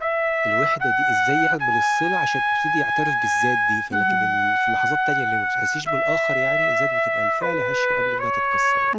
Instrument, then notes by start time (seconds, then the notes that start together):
trumpet
0.00 E5
0.79 F#5
1.58 G#5
3.91 F#5
5.85 E5
7.41 B4
8.19 C#5